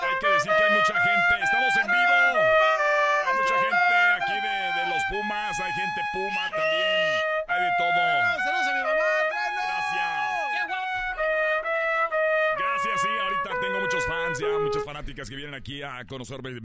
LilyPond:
\new Staff \with { instrumentName = "trumpet" } { \time 4/4 \tempo 4 = 129 c''8 d''8 dis''4 f''4 g''4 | f''4 dis''4 d''4 c''4 | f''4 g''2 gis''4~ | gis''2 dis''2 |
f''2 fis''4 dis''4 | gis''2. fis''4 | dis''4 e''4 dis''4 cis''4~ | cis''4 b'2 gis'4 | }